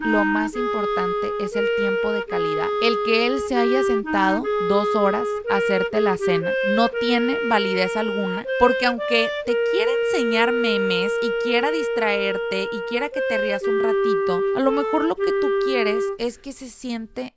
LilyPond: \new Staff \with { instrumentName = "clarinet" } { \time 4/4 \tempo 4 = 119 dis'4 gis'2 ais'4~ | ais'8 gis'2~ gis'8 g'4 | dis'8. gis'2 ais'4 gis'16~ | gis'16 g'8 c''4 ais'2~ ais'16~ |
ais'8. c''4 d''4 ais'4~ ais'16~ | ais'1~ | ais'2 c''4 g'4~ | g'4 a'4 g'2 | }